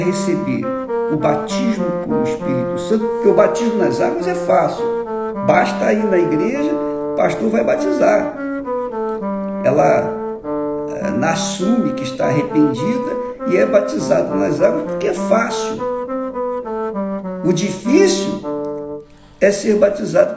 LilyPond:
\new Staff \with { instrumentName = "bassoon" } { \time 4/4 \tempo 4 = 101 g4 c'8 ais8 a8 g8 f8 dis8 | f4 ais2 f4 | ais8 a8 g4 a4 d4~ | d4 d'4 cis'8 b8 a8 g8~ |
g8 a4 d4 g4 c'8~ | c'8 b8 a8 b4 c'4 c8 | d8 e8 f8 g8 a8 b8 c'8 b8 | a8 g8 fis4 g4 d4 | }